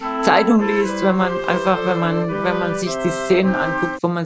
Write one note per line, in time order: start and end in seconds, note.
0.00 0.85 A3
0.00 0.55 C4
0.00 0.59 E4
0.00 0.56 A4
0.57 1.15 E4
0.57 0.84 A4
0.57 1.71 C5
0.84 1.15 G3
0.84 1.13 B4
1.15 1.43 F3
1.15 1.70 G4
1.15 2.27 C5
1.43 1.71 E3
1.70 1.98 F3
1.70 2.27 A4
1.70 2.85 D5
1.98 2.26 D3
2.27 2.84 G3
2.27 3.41 G4
2.27 2.84 B4
2.84 3.41 C3
2.84 3.42 C5
2.84 3.42 E5
3.41 3.99 C4
3.41 3.98 D#4
3.41 3.99 G4
3.41 3.99 C5